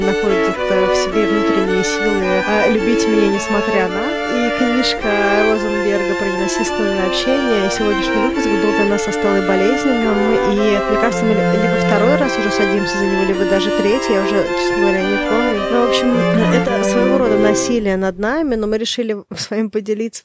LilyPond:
<<
  \new Staff \with { instrumentName = "violin" } { \time 4/4 \tempo 4 = 108 fis''8 e''8 d''4 e''4 fis''4 | g''4 a''2 f''4~ | f''4 g''4 a''2~ | a''4 g''2 a''4 |
f''2. e''4 | f''2 g''4 a''4 | ais''2 a''4 g''8 f''8 | dis''4 d''8 dis''16 f''16 d''4 c''4 | }
  \new Staff \with { instrumentName = "violin" } { \time 4/4 a'4 b'4 a'2 | b'4 a'4 cis''4 d''4~ | d''4 c''2. | d''2 c''8 ais'8 a'4~ |
a'2 g'4 c''4~ | c''1 | d''4 c''2 d''4~ | d''8 c''4 b'16 a'16 b'4 g'4 | }
  \new Staff \with { instrumentName = "viola" } { \time 4/4 d'8 e'8 fis'4 e'4 d'4~ | d'4 e'4 a'2 | ais'4 g'4 f'2~ | f'2 e'2 |
d'2. g'4 | a'2 g'4 f'4~ | f'4 g'4 f'4 d'4 | g'4 gis'8 d'8 g'8 f'8 e'4 | }
  \new Staff \with { instrumentName = "cello" } { \time 4/4 d'8 cis'8 b4 cis'4 d'4 | b4 cis'4 a4 d'4~ | d'4 e'4 f'4. e'8 | d'8 c'8 ais4 c'4 cis'4 |
d'2 b4 c'4 | f2 e'4 f'8 e'8 | d'4 e'4 f'4 b4 | c'4 f4 g4 c4 | }
>>